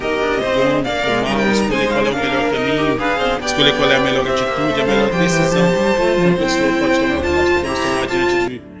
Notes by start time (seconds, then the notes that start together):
0.00 D#4 G4 A#4 D#5
0.21 D4
0.40 C4 C5
0.65 G#4
0.84 A#3 A#4 D5 F5
1.07 G#3
1.25 G3 D#4 A#4 A#5
1.37 G5
1.60 A#5
1.70 G#3 C5 G#5
1.90 F5
2.04 G#5
2.11 A#3 D4 A#4 F5
2.53 D#4 D#5
2.77 G4
2.98 D4 G#4 B4 F5
3.17 C4 C5
3.40 B3 G4 D5 G5
4.22 C4 C5 E5
4.47 A#3
4.68 A3 A4
4.86 G3 F5
5.11 F3 G4 G5
5.30 E3
5.50 F3 A5
5.75 G3
5.97 A3 F4
6.17 F3
6.36 C4 E4 G5
7.21 F4 A5
7.63 E4 G4 A#5
8.08 F4 A5